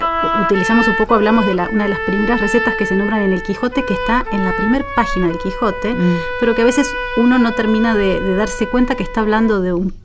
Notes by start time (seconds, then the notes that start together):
0.00 E4
0.52 A4
1.08 B4
1.56 A4
3.71 B4
4.25 A4
4.78 C#5
5.28 B4